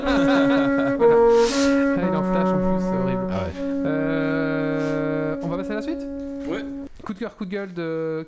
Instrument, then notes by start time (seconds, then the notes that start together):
bassoon
0.00 C#4
0.99 A#3
1.48 C#4
2.01 F#3
3.50 C#4